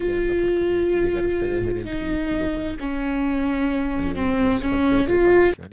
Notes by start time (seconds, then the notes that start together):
0.00 F4
1.84 D#4
2.79 C#4
4.15 C4
4.61 C#4
5.07 F4